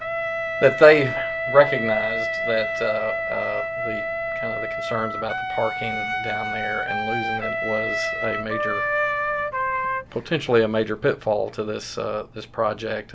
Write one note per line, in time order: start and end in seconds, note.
0.00 5.28 E5
5.28 6.87 F#5
6.87 7.40 G5
7.40 8.47 E5
8.49 9.52 D5
9.52 10.05 C5